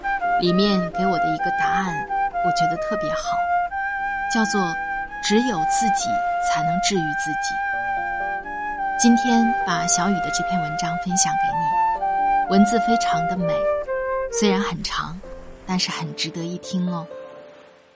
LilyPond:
\new Staff \with { instrumentName = "flute" } { \time 4/4 \tempo 4 = 130 g''8 f''8 dis''4 f''4 g''4 | gis''8 g''8 f''4 dis''4 f''4 | g''2. gis''4 | g''4 f''2 g''4~ |
g''2~ g''16 gis''8. g''4~ | g''4 f''2. | g''4 a''4 g''4 f''4~ | f''4 d''4 c''4 ais'4 | }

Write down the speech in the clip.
里面给我的一个答案，我觉得特别好，叫做“只有自己才能治愈自己”。今天把小雨的这篇文章分享给你，文字非常的美，虽然很长，但是很值得一听哦。